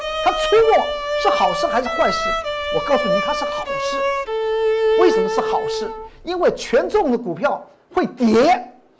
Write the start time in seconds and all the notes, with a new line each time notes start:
0.00 D#5
0.61 D5
1.85 E5
2.44 D5
3.65 C#5
4.26 A4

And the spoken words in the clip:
它出没是好事还是坏事？我告诉您，它是好事，为什么是好事？因为权重的股票会跌，